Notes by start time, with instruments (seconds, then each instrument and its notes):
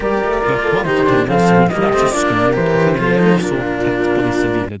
0.00 cello G3 G4, horn A#4, flute D5
0.24 cello A3
0.42 cello A#3 F4
0.62 horn A4
0.83 cello D#3 D#4, horn G4, flute C5
1.06 cello D4
1.27 cello F3 C4, horn A4, flute F5
1.69 cello G3 A#3, horn G4, flute D#5
1.92 cello A3 C4
2.11 cello A#3 D4, horn F4, flute D5
2.33 horn A#4
2.52 cello E3 G4, flute C5
2.98 cello F3 F4, horn A4
3.18 cello D#4
3.40 cello A#2 D4, horn F4, flute A#4